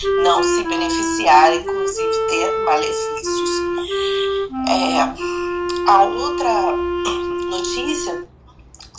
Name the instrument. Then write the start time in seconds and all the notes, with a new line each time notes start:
clarinet
0.02 G4
0.35 F4
0.63 E4
1.29 F4
1.63 G4
1.94 A4
3.23 F4
3.87 G4
4.48 C4
5.18 F4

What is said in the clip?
não se beneficiar, inclusive ter malefícios. É, a outra notícia, não